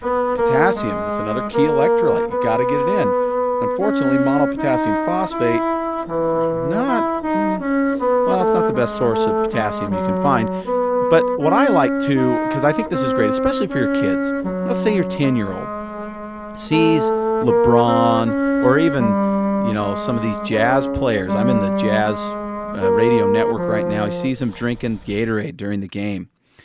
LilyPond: \new Staff \with { instrumentName = "bassoon" } { \time 4/4 \tempo 4 = 79 b8 ais8 gis4 ais4 b4~ | b4 cis'4 dis'4 e'4 | e4 e'8 dis'8 cis'8 b8 a8 gis8 | a8 gis8 fis4 b4 cis'4 |
dis'4 c'4 cis'4 fis4 | gis2 a4 ais8 c'8 | cis'4 g4 gis4 cis4 | g4 gis4 ais4 f4 | }